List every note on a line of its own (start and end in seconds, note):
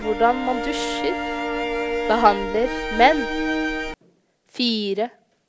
0.00 2.62 A#3
0.00 2.64 D4
0.00 3.94 A#4
0.00 2.63 F5
2.62 3.94 D#4
2.62 3.94 G5